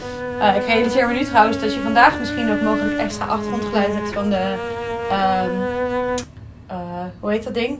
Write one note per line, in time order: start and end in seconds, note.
0.00 1.03 B3
1.04 2.08 C#4
2.08 3.09 D4
3.09 4.12 G#3
4.15 5.18 A#3
5.20 6.23 B3